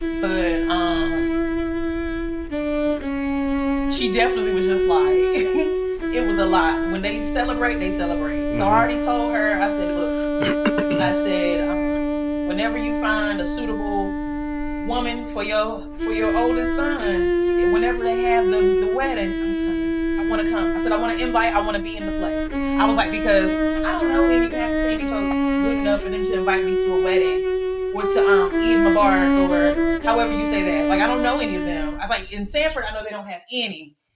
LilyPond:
\new Staff \with { instrumentName = "viola" } { \time 4/4 \tempo 4 = 60 e'2~ e'8 d'8 cis'4 | fis'2 e'4 d'4~ | d'1~ | d'1 |
e'4 f'4 fis'4 e'4~ | e'2 dis'8 cis'8 dis'4 | e'8 dis'8 cis'4 fis'2 | g'8 e'8 cis'8 d'16 e'16 d'2 | }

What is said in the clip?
but um she definitely was just like, it was a lot. When they celebrate, they celebrate. So mm-hmm. I already told her, I said, look, I said, um, whenever you find a suitable woman for your for your oldest son, whenever they have the the wedding, I'm coming. I want to come. I said I want to invite. I want to be in the place. I was like because I don't know any Pakistani folks good enough for them to invite me to a wedding or to um Eid Mubarak or however you say that. Like I don't know any of them. I was like in Sanford, I know they don't have any.